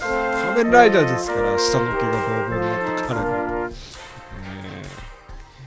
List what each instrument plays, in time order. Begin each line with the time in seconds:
0.00 bassoon A3, saxophone C4, trumpet C5 F5
0.62 bassoon F3, saxophone F4, trumpet A4 D#5
1.26 bassoon A#3, trumpet A#4 D5
1.56 trumpet C5
1.86 bassoon D#3, saxophone G4
2.49 bassoon F3, saxophone F4, trumpet A4
2.80 saxophone D#4
3.10 bassoon A#2, saxophone D4, trumpet F4 A#4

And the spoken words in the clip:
仮面ライダーですから下の毛がボーボーになった彼も、え